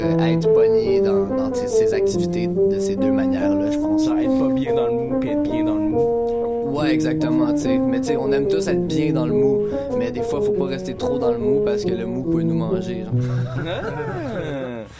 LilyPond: \new Staff \with { instrumentName = "tuba" } { \time 4/4 \tempo 4 = 142 e4 a4 g4 c'8 b8 | a8 g8 f4 g4 c'4 | d'4 dis'4 c'4 ais4 | c'8 d'8 dis'4 ais2 |
dis4 dis'8 d'8 c'4 ais8 gis8 | g8 f8 dis4 gis4 cis'8 b8 | ais8 gis8 fis4 b8 ais8 gis4 | fis4 e4 fis4 b,4 | }